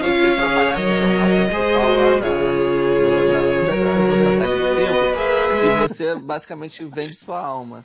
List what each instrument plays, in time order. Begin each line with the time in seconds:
0.00 cello C#4, viola F4, violin C#5 F5
0.38 viola G#4
0.74 cello F#3, viola A#4, violin D#5
1.50 cello G#3, viola G#4, violin C5
1.83 viola F#4
2.21 cello C#3, viola F4, violin G#4 C#5
3.69 cello F#3, viola F#4, violin A#4
4.39 cello B3, violin B4 D#5
5.13 cello A#3, viola G#4, violin E5
5.51 cello G#3